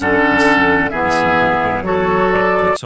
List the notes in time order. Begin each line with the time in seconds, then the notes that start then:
0.00 D3 C#4 A4 F#5
0.89 E3 B3 G#4 E5
1.82 F#3 F#4 A4 C#5
2.32 D5